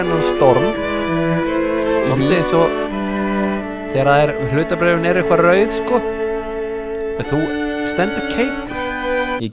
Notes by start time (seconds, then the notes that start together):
0.00 B3 F4 G#4 D5
0.37 A3 A4
0.72 G#3 E4 B4
1.08 E3
1.44 A3 C5
1.84 A4
1.99 G4
2.16 B3 D4 F#4 D5
2.55 A3
2.89 G3 B4 E5
3.61 A3 A4
4.36 C#4
7.23 D4 F#5
7.95 C#4
8.68 B3 B4 G5